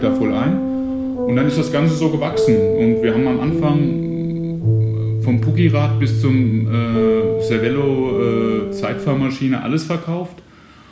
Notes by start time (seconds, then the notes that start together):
0.00 C4
1.15 B3
2.31 A3
3.46 E3
4.63 A2
6.92 A3
8.07 G3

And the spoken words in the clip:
da voll ein. Und dann ist das Ganze so gewachsen und wir haben am Anfang vom Puggy-Rad bis zum äh, Cervelo äh, Zeitfahrmaschine alles verkauft